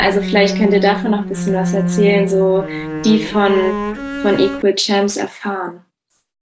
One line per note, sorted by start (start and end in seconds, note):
0.00 1.31 F#3
1.31 2.59 F3
2.59 3.25 D#3
3.30 3.95 G#3
3.95 4.61 C#4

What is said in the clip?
Also vielleicht könnt ihr davon noch ein bisschen was erzählen, so die von, von Equal Champs erfahren.